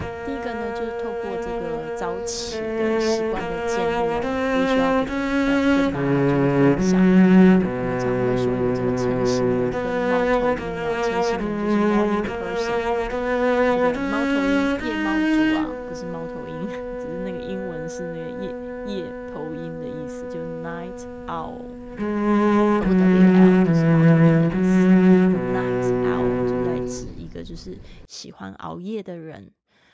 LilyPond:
\new Staff \with { instrumentName = "cello" } { \time 4/4 \tempo 4 = 71 ais2. a4 | ais4 c'4 cis'4 cis4 | fis4 b,2~ b,8 b8~ | b8 ais4 gis4 ais4 b8~ |
b8 cis'4 dis'4 b4.~ | b1~ | b2 gis4 fis4 | e4 fis4 b,2 | }